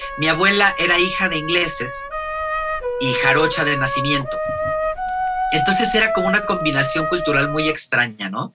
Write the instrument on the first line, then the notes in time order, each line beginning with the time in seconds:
flute
0.00 C#5
2.10 D#5
2.81 B4
3.51 C#5
4.24 D#5
4.95 F#5
5.99 E5
6.34 D#5